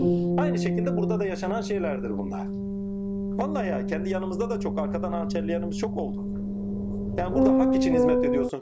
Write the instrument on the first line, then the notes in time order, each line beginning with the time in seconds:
tuba
0.00 F3
1.17 G3
7.34 C4
7.90 B3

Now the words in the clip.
Aynı şekilde burada da yaşanan şeylerdir bunlar. Vallahi ya kendi yanımızda da çok arkadan hançerleyenimiz çok oldu. Yani burada hak için hizmet ediyorsun.